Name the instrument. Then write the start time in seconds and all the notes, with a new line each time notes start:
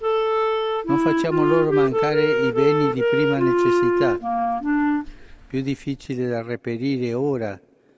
clarinet
0.00 A4
0.84 E4
1.27 F4
1.68 G4
1.91 A4
2.11 A#4
2.53 A4
2.96 A#4
3.37 F4
4.19 A#3
4.61 D4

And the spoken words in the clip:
Non facciamo loro mancare i beni di prima necessità, più difficili da reperire ora